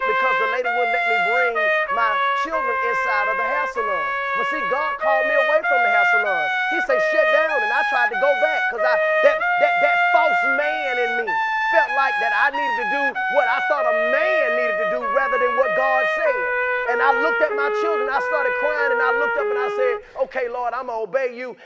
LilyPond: \new Staff \with { instrumentName = "trumpet" } { \time 4/4 \tempo 4 = 96 c''4 f''4. dis''8 cis''4 | c''2 cis''2 | dis''4 f''4 fis''4 dis''4 | gis''4 fis''4 dis''4 f''4~ |
f''4 fis''4 a''4 gis''4 | ais''8 gis''8 fis''4 dis''2 | cis''4 dis''4 b'4 ais'4 | gis'4 b'4 ais'4 gis'4 | }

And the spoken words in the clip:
because the lady wouldn't let me bring my children inside of the hair salon. But see, God called me away from the hair salon. He said, shut down. And I tried to go back because I that that that false man in me felt like that I needed to do what I thought a man needed to do rather than what God said. And I looked at my children, I started crying, and I looked up and I said, Okay, Lord, I'm gonna obey you.